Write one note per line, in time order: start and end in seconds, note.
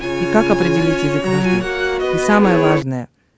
0.00 0.82 C#3
0.00 1.21 F4
0.00 2.02 C#5
0.00 1.21 G#5
0.83 1.23 C#4
1.21 1.60 F#3
1.21 1.41 F#4
1.21 1.43 A#5
1.43 1.61 F4
1.43 1.61 G#5
1.60 2.01 A#3
1.60 2.42 F#4
1.60 1.99 F#5
1.99 2.81 B3
1.99 2.40 B4
1.99 2.39 D#5
2.40 2.82 E4
2.40 2.80 G#4
2.40 2.82 C#5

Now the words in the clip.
и как определить язык вражды. И самое важное,